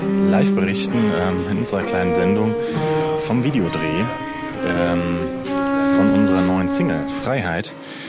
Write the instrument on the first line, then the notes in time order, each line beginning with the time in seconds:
double bass
0.00 G3
0.91 G#3
1.84 A#3
2.75 D#3
3.63 D#4
4.54 C4
5.45 C#4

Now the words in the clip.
live berichten ähm, in unserer kleinen Sendung vom Videodreh ähm, von unserer neuen Single Freiheit,